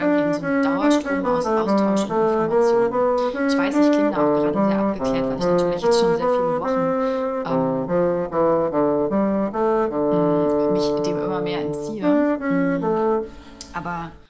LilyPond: \new Staff \with { instrumentName = "bassoon" } { \time 4/4 \tempo 4 = 145 d'4 cis'4 d'8 cis'8 b8 a8 | g4 a4 ais4 b4 | cis'4 d'4 d4 g4 | c4 f4 ais4 b4 |
c'2 c4 f4 | e4 d4 g4 a4 | d1~ | d4 d'4 cis'4 a4 | }